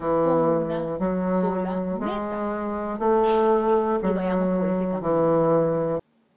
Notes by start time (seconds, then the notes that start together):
0.00 E3
0.99 F#3
1.99 G#3
2.99 A3
4.02 F#3
5.01 E3